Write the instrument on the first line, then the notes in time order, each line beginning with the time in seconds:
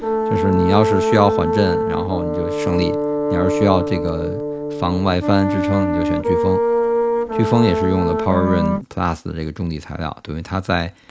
bassoon
0.00 A3
2.06 D3
5.20 D4
6.23 A#3
7.27 A3
8.27 G3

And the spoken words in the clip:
就是你要是需要缓震，然后你就胜利；你要是需要这个防外翻支撑，你就选飓风。飓风也是用的 Power Run Plus 的这个中底材料，等于它在